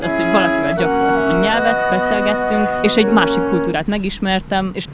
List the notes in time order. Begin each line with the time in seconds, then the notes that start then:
0.00 C#4 E4 G#4 E5
0.74 A#3 C#4 F#4 F#5
1.15 E5
1.49 B3 D#5
2.99 A#3 C#4 C#5